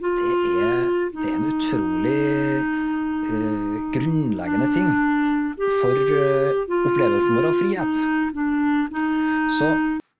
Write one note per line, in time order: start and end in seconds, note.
0.00 1.11 F4
1.12 4.43 D#4
4.43 5.54 D4
5.57 6.67 G4
6.67 7.75 F4
7.75 8.30 D#4
8.32 8.88 D4
8.90 10.00 D#4